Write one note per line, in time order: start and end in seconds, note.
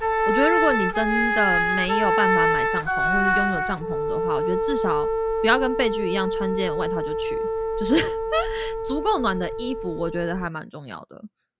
0.00 0.93 A4
0.93 1.87 G#4
1.87 2.83 A4
2.85 3.80 F#4
3.80 10.46 A4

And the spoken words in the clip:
我觉得如果你真的没有办法买帐篷，或是拥有帐篷的话，我觉得至少不要跟贝居一样穿件外套就去，就是足够暖的衣服，我觉得还蛮重要的。